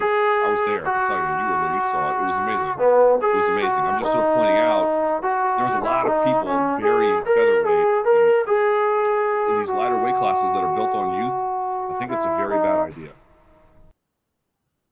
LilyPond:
\new Staff \with { instrumentName = "trombone" } { \time 4/4 \tempo 4 = 149 gis'2 fis'2~ | fis'2. b4 | gis'4 fis'4 dis'2~ | dis'4 fis'4. e'8 dis'4 |
cis'4 gis'4 ais'4 gis'4 | ais'4 gis'2. | fis'1~ | fis'2 e'4 dis'4 | }